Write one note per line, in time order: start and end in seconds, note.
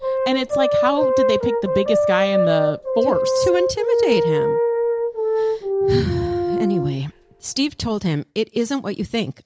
0.00 0.47 C5
0.49 0.96 D5
0.96 1.40 C5
1.40 1.64 A#4
1.64 1.85 C5
1.85 2.78 D5
2.84 3.75 C5
3.75 5.14 A#4
5.14 5.60 A4
5.61 6.05 G4
6.05 6.98 F4